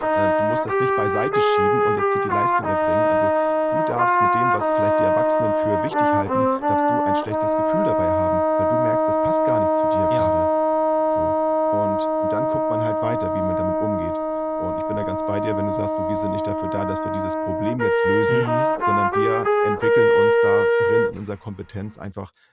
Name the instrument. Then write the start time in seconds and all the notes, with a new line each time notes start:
trombone
0.01 D#4
0.68 G4
1.32 G#4
1.98 G4
2.30 F4
2.63 D#4
3.98 F4
4.59 D#4
5.92 D4
6.28 C4
6.60 D4
7.26 D#4
17.79 A#4
18.46 D#4
18.80 F4
19.12 G4
19.44 G#4
19.81 A#4